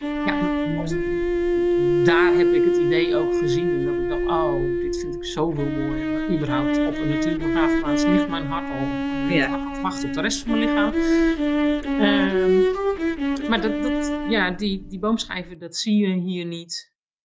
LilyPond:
\new Staff \with { instrumentName = "viola" } { \time 4/4 \tempo 4 = 132 d'2 f'2~ | f'1~ | f'1~ | f'16 dis'2 d'4 dis'8.~ |
dis'16 e'4 d'4 cis'4.~ cis'16~ | cis'2. d'4 | e'4 d'4 cis'4 fis'4 | g'8 e'8 cis'8 d'16 e'16 d'2 | }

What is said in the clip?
Ja, uh, daar heb ik het idee ook gezien en dat ik dacht, oh, dit vind ik zoveel mooier. Maar überhaupt op een natuurbegraafplaats ligt mijn hart al. Ja. hart wacht op de rest van mijn lichaam. Um, maar dat, dat, ja, die, die boomschijven, dat zie je hier niet.